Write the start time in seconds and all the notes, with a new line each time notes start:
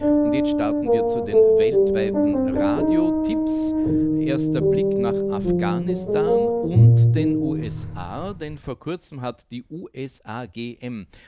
0.00 D4
0.85 A#3
1.31 A3
1.71 G3
2.13 D4
2.33 C4
2.55 D4
2.78 D#4
3.85 D#3
4.59 G3
5.44 F3
5.86 F#3
6.07 G#3
6.26 A#3
6.74 A#2
7.15 D#3